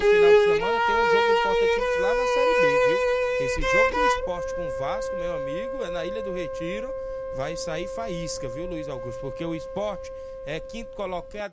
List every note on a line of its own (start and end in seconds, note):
0.00 0.59 G#4
0.59 1.78 A#4
1.78 3.58 B4
3.61 3.91 C5
3.92 4.20 B4
4.20 11.40 C5